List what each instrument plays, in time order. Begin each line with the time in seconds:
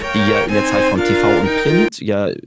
0.00 cello A#3, viola A#4, violin C#5 G5
0.46 cello C4, viola D#4, violin C5 G#5
0.95 cello D4, viola F4, violin A#4 F5
1.44 viola D#4, cello D#4, violin G5
1.67 viola F4